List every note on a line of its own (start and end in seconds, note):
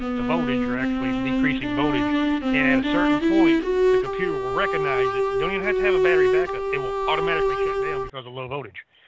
0.00 0.78 B3
0.78 1.59 C4
1.62 2.41 D4
2.41 2.82 C4
2.83 3.21 D4
3.21 3.61 E4
3.62 4.03 F#4
4.05 5.63 G4
5.63 6.44 F#4
6.46 8.08 G4